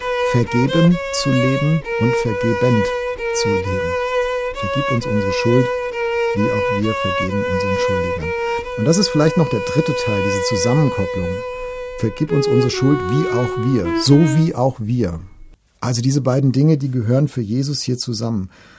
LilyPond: \new Staff \with { instrumentName = "violin" } { \time 4/4 \tempo 4 = 132 b'4 ais'8 c''8 cis''2 | ais'4 b'2 ais'4 | b'2 cis''4 b'4~ | b'4 ais'4 b'4 cis''4 |
b'2 ais'4 b'4~ | b'1~ | b'2. gis'4 | fis'2~ fis'8 e'8 dis'4 | }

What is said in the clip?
vergeben zu leben und vergebend zu leben. Vergib uns unsere Schuld, wie auch wir vergeben unseren Schuldigern. Und das ist vielleicht noch der dritte Teil, diese Zusammenkopplung. Vergib uns unsere Schuld, wie auch wir, so wie auch wir. Also diese beiden Dinge, die gehören für Jesus hier zusammen